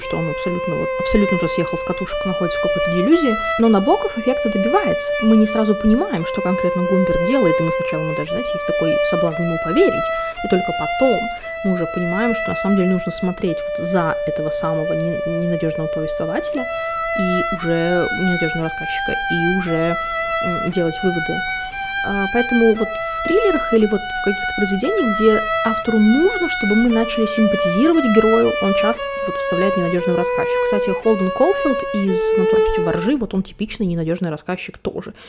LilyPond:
\new Staff \with { instrumentName = "violin" } { \time 4/4 \tempo 4 = 58 c''2 d''4 e''8 d''8~ | d''2 c''2 | d''4 e''4 f''4 e''4~ | e''4 d''2. |
e''4 fis''4 g''4 e''4 | fis''4 g''4 e''4 fis''4 | e''4 fis''4 d''4 e''8 d''8 | cis''4 b'4 cis''4 a'4 | }